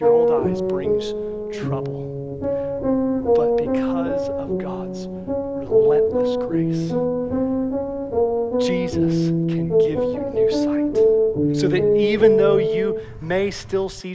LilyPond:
\new Staff \with { instrumentName = "tuba" } { \time 4/4 \tempo 4 = 148 ais4 fis4 gis2 | cis2 cis'4 c'4 | ais4 c'4 cis'4 fis4~ | fis4 cis'4 a4 b4 |
e4 b4 c'4 cis'4 | ais4 b4 e2 | a8 b8 cis'8 a8 d'4 a4 | d4 gis4 a2 | }